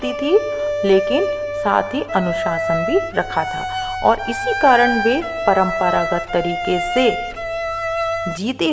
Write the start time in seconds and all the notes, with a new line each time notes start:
0.00 D5
2.08 E5
3.13 F#5
4.18 G5
5.21 E5
6.28 F5
7.35 E5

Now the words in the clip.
दी थी, लेकिन साथ ही अनुशासन भी रखा था। और इसी कारण वे परंपरागत तरीके से जीते